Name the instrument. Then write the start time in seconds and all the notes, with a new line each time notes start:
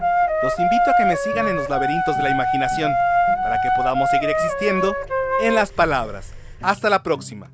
flute
0.00 F5
0.27 D#5
0.56 F5
1.12 C#5
1.69 F#5
2.81 F5
3.35 F#5
3.93 F5
4.21 D#5
4.48 C#5
5.09 C5